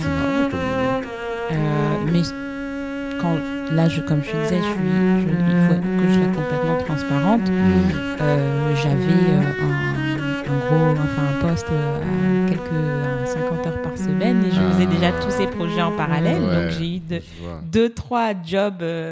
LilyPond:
\new Staff \with { instrumentName = "cello" } { \time 4/4 \tempo 4 = 116 cis'4 c'4 ais4 gis4 | cis'1~ | cis'16 a8 gis8 fis4 f4 fis8.~ | fis16 b4 cis'4 fis4 cis'8 b16~ |
b16 ais4 fis4 fis'8 f'8 dis'8 cis'16~ | cis'16 b4 cis'4 ais4 fis8.~ | fis16 b2~ b8. fis4~ | fis4 b4 gis4 e4 | }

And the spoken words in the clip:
C'est marrant quand même. Hein. Euh, mais quand là, je, comme je te disais, je suis, je, il faut que je sois complètement transparente. Hmm. Euh, J'avais un, un, gros, enfin un poste à quelques 50 heures par semaine et je faisais déjà ah. tous ces projets en parallèle. donc j'ai eu de, deux, trois jobs